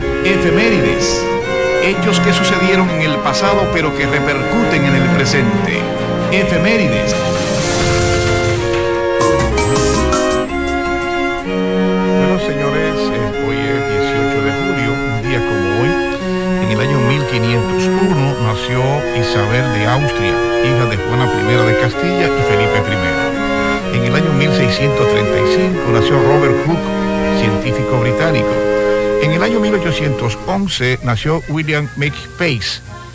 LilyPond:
<<
  \new Staff \with { instrumentName = "violin" } { \time 4/4 \tempo 4 = 63 cis''4. fis''8 f''4 dis''4 | f''2 dis''2 | f''4 cis''4 dis''4 f''4 | dis''2 f''2 |
gis''4 ais''2. | gis''2 fis''4 f''4 | fis''8 f''8 dis''2 cis''4 | dis''4 c''2. | }
  \new Staff \with { instrumentName = "violin" } { \time 4/4 gis'4 ais'8 c''8 cis''4 c''4 | cis''2 c''2~ | c''4 ais'4 gis'8 fis'8 f'4 | ais'4 gis'2. |
cis''2. dis''4~ | dis''4 d''4 ais'8 c''8 cis''4~ | cis''2 c''4 gis'4 | ais'4 gis'2. | }
  \new Staff \with { instrumentName = "viola" } { \time 4/4 f'4. fis'8 gis'2~ | gis'1 | f'2 dis'4 cis'4~ | cis'4 c'4 cis'2 |
f'4 fis'2. | f'8 dis'8 f'4 fis'4 gis'4 | cis'4 ais'4 gis'8 fis'8 f'4 | dis'1 | }
  \new Staff \with { instrumentName = "cello" } { \time 4/4 cis'8 c'8 ais4 f8 fis8 gis4 | cis8 dis8 f8 g8 gis2 | a4 ais4 c'4 cis'4 | fis4 gis4 cis2 |
cis'4 fis8 gis8 ais8 fis8 b4~ | b4 ais4 dis'4 cis'8 b8 | ais8 gis8 fis4 gis4 cis4 | g4 gis2. | }
>>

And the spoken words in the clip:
Efemérides, hechos que sucedieron en el pasado pero que repercuten en el presente. Efemérides. Bueno, señores, hoy es 18 de julio, un día como hoy. En el año 1501 nació Isabel de Austria, hija de Juana I de Castilla y Felipe I. En el año 1635 nació Robert Hooke, científico británico. En el año 1811 nació William Makepeace,